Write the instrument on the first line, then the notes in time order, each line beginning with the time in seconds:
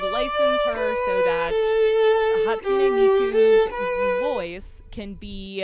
violin
0.00 D5
0.76 B4
1.49 A4
2.63 G4
3.32 A4
3.70 B4